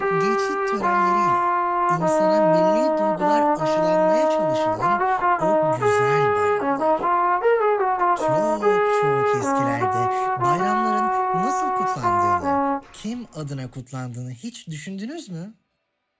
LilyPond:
\new Staff \with { instrumentName = "trombone" } { \time 4/4 \tempo 4 = 150 g'2 f'2~ | f'4 dis'2. | d'4 dis'2. | f'8 fis'8 f'8 dis'4 gis'4.~ |
gis'8 cis'8 dis'8 f'4 ais'8 gis'8 fis'8 | f'8 dis'4 gis'2 cis'8~ | cis'8 fis'4. f'8 fis'4.~ | fis'2 f'4 cis'4 | }